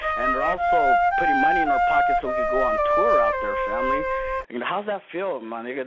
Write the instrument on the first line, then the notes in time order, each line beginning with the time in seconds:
flute
0.00 D#5
0.56 F5
1.10 G5
1.65 F5
2.24 D#5
2.77 D5
3.32 C5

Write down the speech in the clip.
and they're also putting money in our pockets so we could go on tour out there, family. You know, how's that feel, my nigga?